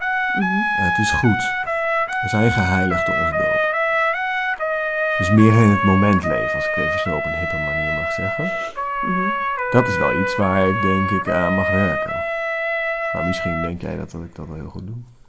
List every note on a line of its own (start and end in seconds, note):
0.00 0.40 F#5
0.40 1.23 G#5
1.23 1.65 F#5
1.66 2.07 E5
2.08 2.89 F#5
2.89 3.31 E5
3.31 3.72 D#5
3.72 4.13 E5
4.13 4.55 F#5
4.59 5.37 D#5
5.37 6.20 C#5
6.22 7.05 D#5
7.05 8.72 E5
8.75 9.57 C#5
9.57 10.40 B4
10.40 11.23 C#5
11.25 12.07 D#5
12.07 13.73 E5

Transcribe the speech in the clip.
Mhm. Het is goed. We zijn geheiligd door onze doop. Dus meer in het moment leven, als ik het even zo op een hippe manier mag zeggen. Mhm. Dat is wel iets waar ik denk ik aan mag werken. Maar misschien denk jij dat, dat ik dat wel heel goed doe.